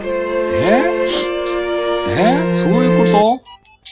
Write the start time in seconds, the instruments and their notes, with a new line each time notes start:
0.00 cello A3, viola F4, violin C5
1.10 cello A#3, violin D5
1.62 violin A#4
2.15 cello F3, violin C5
2.71 viola D#4, violin A4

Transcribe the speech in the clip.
え、え、そういうこと？